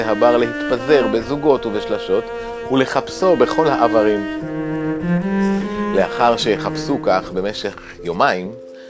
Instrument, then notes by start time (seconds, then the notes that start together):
cello
0.00 D#4
0.41 D4
0.77 C4
1.22 A#3
3.20 D#4
4.41 D#3
5.02 F3
5.21 G3
5.62 G#3
6.00 A#3
6.42 D#3